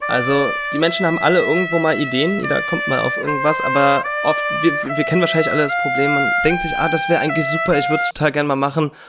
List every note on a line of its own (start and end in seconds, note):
0.00 0.80 D5
0.80 2.42 E5
2.43 3.24 D5
3.26 4.03 C5
4.03 4.84 D5
4.88 5.68 E5
5.68 6.49 F5
6.49 7.28 G5
7.28 7.69 E5
7.71 8.11 F5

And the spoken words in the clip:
Also die Menschen haben alle irgendwo mal Ideen, jeder kommt mal auf irgendwas, aber oft, wir, wir kennen wahrscheinlich alle das Problem, man denkt sich, ah, das wäre eigentlich super, ich würde es total gern mal machen